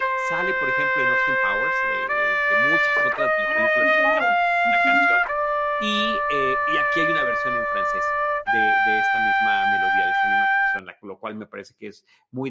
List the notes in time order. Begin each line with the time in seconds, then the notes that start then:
0.00 C5
2.08 D5
3.17 D#5
4.20 F5
5.28 D5
8.45 G5